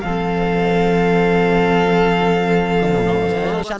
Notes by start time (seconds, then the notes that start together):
0.00 F3 C4 A4 F5